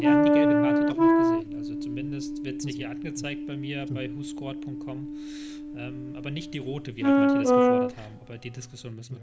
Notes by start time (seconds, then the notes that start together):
0.00 D4
0.94 E4
1.40 D4
6.98 C#4
7.44 B3